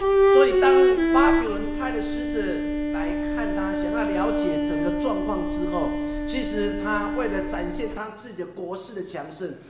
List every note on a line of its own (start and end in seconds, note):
0.00 0.49 G4
0.49 0.97 F#4
0.97 1.46 E4
1.46 7.96 D4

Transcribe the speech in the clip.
所以，当巴比伦派的使者来看他，想要了解整个状况之后，其实他为了展现他自己的国势的强盛，